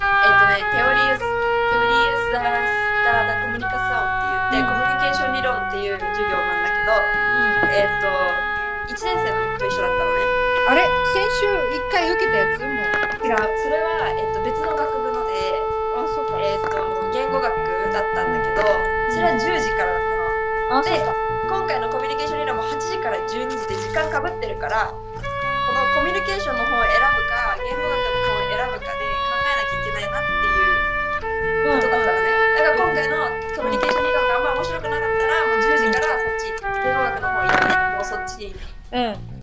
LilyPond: \new Staff \with { instrumentName = "oboe" } { \time 4/4 \tempo 4 = 50 g'8 gis'8 ais'4 gis'4 fis'4~ | fis'4 gis'2~ gis'8 a'8 | b'2 a'8 gis'8 a'4~ | a'1~ |
a'1~ | a'4 cis''4 d''4 b'4 | cis''4 d''4 a'2 | b'4 a'4. g'8 fis'4 | }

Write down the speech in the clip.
えっとねテオリウステオリウスダダダコミュニカションって言って、うんコミュニケーション理論っていう授業なんだけどうん。えっと 1年生のと一緒だったのね あれ？先週一回受けたやつ？も違うそれは、えっと、別の学部のでう。あ、そうか。えっと言語学だったんだけどそれは10時からだったのうか。今回のコミュニケーション理論も8時から12時で時間かぶってるから このコミュニケーションの方を選ぶか言語学の方を選ぶかで考えなきゃいけないなっていう ことだったのね、だから今回のコミュニケーション理論があんま面白くなかったらもう10時からそっち言語学の方行ってもうそっちにうん。